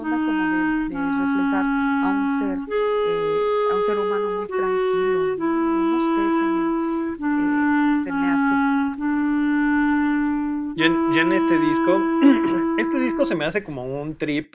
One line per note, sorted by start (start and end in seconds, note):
0.00 0.90 D#4
0.90 2.67 C#4
2.67 4.47 G#4
4.48 5.37 F#4
5.37 7.16 E4
7.18 8.06 D4
8.06 8.95 C#4
8.97 10.75 D4
10.75 13.44 E4